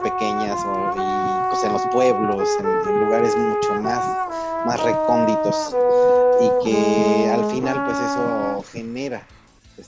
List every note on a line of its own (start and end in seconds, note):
0.00 0.48 F#4
0.48 0.96 F4
0.96 2.38 F#4
2.38 2.62 G#4
2.63 2.85 A4
2.85 3.80 G#4
3.83 4.28 F#4
4.28 4.75 E4
4.77 5.70 D#4
5.70 6.65 B3
6.67 7.62 G#3
7.64 8.59 C#4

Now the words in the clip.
pequeñas y pues en los pueblos, en, lugares mucho más, más recónditos. Y que al final pues eso genera pues